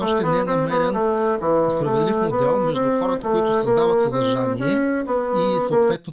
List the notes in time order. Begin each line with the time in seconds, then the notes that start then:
0.00 A3
0.22 B3
0.46 C4
0.69 B3
0.93 A3
1.39 E3
1.84 A3
2.29 B3
2.73 C4
3.23 A3
3.65 A#3
4.11 C4
4.59 C#4
5.06 B3
5.70 A#3